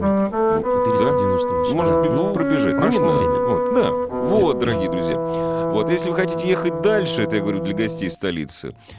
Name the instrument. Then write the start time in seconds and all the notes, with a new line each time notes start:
bassoon
0.00 G3
0.31 A3
0.62 B3
1.75 E3
2.33 C#4
2.91 B3
4.08 B2
4.66 E3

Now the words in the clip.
метров. Вот, да? 498. Может да. Ну, пробежать. Ну, прошло надо. время. Вот, да. Вот, дорогие друзья. Вот, если вы хотите ехать дальше, это я говорю для гостей столицы,